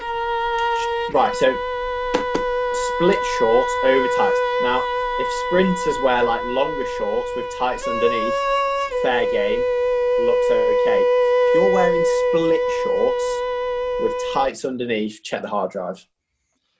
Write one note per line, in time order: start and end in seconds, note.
0.00 1.11 A#4
1.16 7.81 B4
7.81 8.91 C#5
8.91 14.46 B4